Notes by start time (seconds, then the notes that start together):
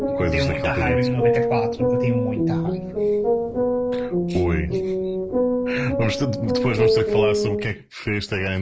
0.00 C#4
0.87 B3
1.18 A#3
1.79 B3
2.36 E3
2.65 F#3
2.94 G#3
3.24 A#3
3.54 B3
4.10 F3
4.70 F#3
5.32 B3
5.88 C#4
6.47 B3
6.77 A3
7.06 G#3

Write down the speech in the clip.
Eu Coisas tenho muita raiva de 94, eu tenho muita raiva. Oi. Vamos depois vamos ter que falar sobre o que é que fez ter ganho em,